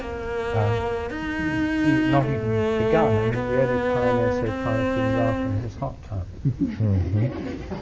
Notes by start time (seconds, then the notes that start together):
0.00 A#3
1.10 D#4
2.21 A3
3.34 B3
4.46 C4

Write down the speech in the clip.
uh, e- not even begun. I mean, the only pioneer so far has been Ralph in his hot tub. Do